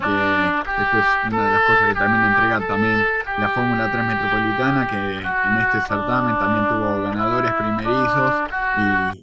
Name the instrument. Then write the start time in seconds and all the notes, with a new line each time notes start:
oboe
0.00 D4
0.65 G4
1.31 A4
1.94 G4
2.58 A4
3.25 G4
5.23 F#4
5.88 D4
7.16 E4
7.83 D4
8.50 F#4